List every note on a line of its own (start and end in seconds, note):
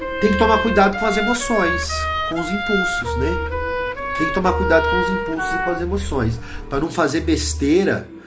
0.00 0.92 C5
0.92 1.39 F5
1.39 1.86 C#5
1.88 2.34 D#5
2.34 3.04 F5
3.04 3.50 A#4
3.50 3.95 B4
3.95 4.41 C#5
4.43 5.36 A#4
5.36 5.83 F#4